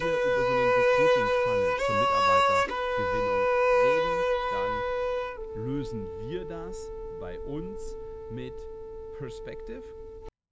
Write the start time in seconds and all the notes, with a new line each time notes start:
0.00 B4
1.78 C#5
2.69 B4
5.36 A4